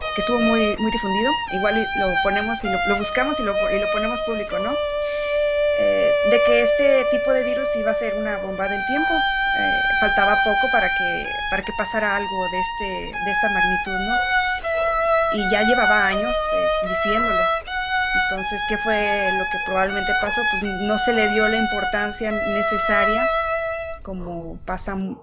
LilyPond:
\new Staff \with { instrumentName = "violin" } { \time 4/4 \tempo 4 = 80 dis''4 ais''4 g''4. f''8 | dis''2 d''2~ | d''2.~ d''8 g''8~ | g''2. gis''8 ais''8~ |
ais''4. gis''4 fis''4 e''8~ | e''8 fis''4 dis''4 e''4 fis''8~ | fis''8 gis''2 fis''8 gis''8 fis''8~ | fis''4.~ fis''16 e''2~ e''16 | }